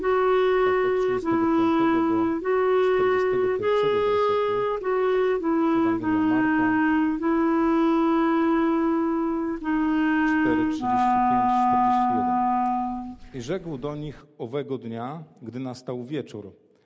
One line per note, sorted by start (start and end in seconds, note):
0.00 1.20 F#4
1.22 2.41 E4
2.41 3.59 F#4
3.59 4.79 G#4
4.80 5.39 F#4
5.39 5.99 E4
5.99 7.18 D#4
7.18 9.58 E4
9.61 10.77 D#4
10.77 13.17 B3